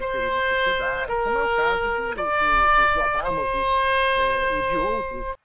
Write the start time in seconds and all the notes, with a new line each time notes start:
0.00 C5
1.08 A#4
2.16 D5
3.23 C5